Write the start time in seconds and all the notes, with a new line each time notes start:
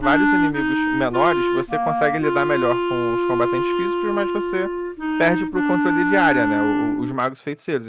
0.01 D4
0.52 D#4
1.10 F4
1.67 A#3
2.20 F4
4.96 D#4
5.51 D4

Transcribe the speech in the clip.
vários inimigos menores, você consegue lidar melhor com os combatentes físicos, mas você perde pro controle de área, né? os magos feiticeiros.